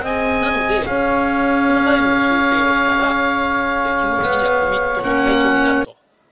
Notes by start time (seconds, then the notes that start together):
0.00 C4 G#4 D#5 G#5
0.86 C#4 C#5 F5
4.22 B3
5.03 A#3 C#4 F#5